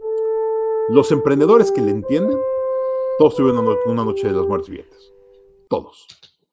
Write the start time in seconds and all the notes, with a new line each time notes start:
0.00 A4
1.32 G4
2.02 C5
3.32 B4
4.00 G4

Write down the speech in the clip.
Los emprendedores que le entienden todos tuvieron una noche de los muertos vivientes. Todos.